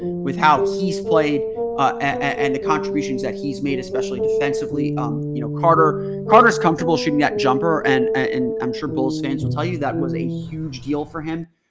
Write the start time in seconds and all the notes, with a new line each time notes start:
0.00 F3
0.55 G3
1.04 A3
1.55 A#3
2.12 B3
2.35 A3
2.61 G3
3.67 F#3
3.90 G3
4.17 A3
4.70 D3
5.74 G3
6.25 A3
6.78 B3
7.28 G#3
7.81 A3
8.87 D#3
9.41 B2
9.90 E3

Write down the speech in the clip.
with how he's played uh, and, and, the contributions that he's made, especially defensively. Um, you know, Carter Carter's comfortable shooting that jumper, and and I'm sure Bulls fans will tell you that was a huge deal for him